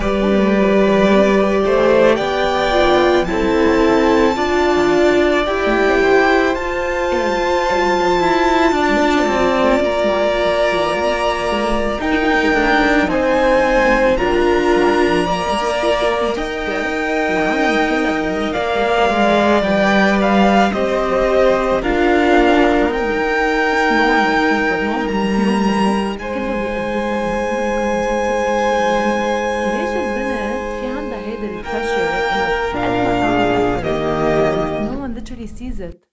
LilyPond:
<<
  \new Staff \with { instrumentName = "violin" } { \time 4/4 \tempo 4 = 55 d''2 g''4 a''4~ | a''4 g''4 a''2~ | a''4 ais''2 g''4 | gis''4 ais''2 g''4~ |
g''4 f''4 g''8 f''8 dis''4 | f''4 g''2 ais''4 | gis''1~ | gis''4 g''4 f''4 dis''4 | }
  \new Staff \with { instrumentName = "violin" } { \time 4/4 b'4. c''8 d''4 a'4 | d''4. c''2~ c''8 | d''2. ais'4 | c''4 ais'4 d''4 dis''4~ |
dis''4 d''2 c''4 | ais'1 | c''1~ | c''4 ais'4. gis'8 g'4 | }
  \new Staff \with { instrumentName = "viola" } { \time 4/4 g'2~ g'8 f'8 e'4 | f'4 g'4 f'2~ | f'2. dis'4~ | dis'4 f'4 ais'2~ |
ais'2 b'4 g'4 | f'4 dis'2.~ | dis'1~ | dis'2 d'4 ais4 | }
  \new Staff \with { instrumentName = "cello" } { \time 4/4 g4. a8 b4 c'4 | d'4 e'4 f'4. e'8 | d'8 c'8 ais2 dis'8 d'8 | c'4 d'4 ais4 dis'4~ |
dis'4 ais8 gis8 g4 c'4 | d'4 dis'2 g4 | gis1~ | gis4 ais4 ais,4 dis4 | }
>>